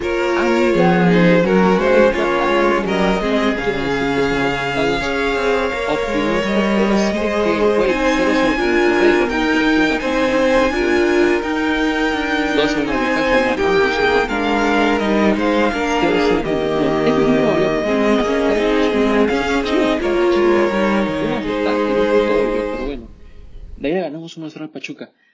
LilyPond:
<<
  \new Staff \with { instrumentName = "violin" } { \time 4/4 \tempo 4 = 84 cis''4. c''8 ais'8 c''8 cis''4 | dis''4 f''2.~ | f''4 dis''2 gis''4~ | gis''4 g''4 gis''2 |
g''2 gis''4 g''4 | f''4 dis''8 f''4. dis''4~ | dis''2. f''8 dis''8 | cis''2 c''2 | }
  \new Staff \with { instrumentName = "violin" } { \time 4/4 ais'4 gis'4 fis'4 f'4 | ais'8 gis'2~ gis'8 cis''4~ | cis''2 c''2 | ais'2 c''4 ais'4~ |
ais'2 c''4 g'8 gis'8 | ais'4. c''8 ais'8 gis'8 g'4~ | g'4 gis'2. | ais'2 gis'2 | }
  \new Staff \with { instrumentName = "viola" } { \time 4/4 f'4. dis'8 cis'2~ | cis'8 c'8 cis'2 gis'4 | ais'2 gis'4 dis'4 | f'4 dis'2 f'4 |
dis'1 | d'4 dis'4 d'4 ais4~ | ais4 c'8 cis'8 dis'8 c'8 cis'8 dis'8 | f'4 dis'2. | }
  \new Staff \with { instrumentName = "cello" } { \time 4/4 ais4 f4 fis8 gis8 ais8 gis8 | fis8 gis8 cis2 cis'8 c'8 | ais8 gis8 g4 gis4 c'4 | d'4 dis'4 c'4 d'4 |
dis'4 d'4 c'4 ais4 | gis4 g8 gis8 ais4 dis4~ | dis4 gis8 ais8 c'8 gis8 cis'8 c'8 | ais8 gis8 g8 dis8 gis2 | }
>>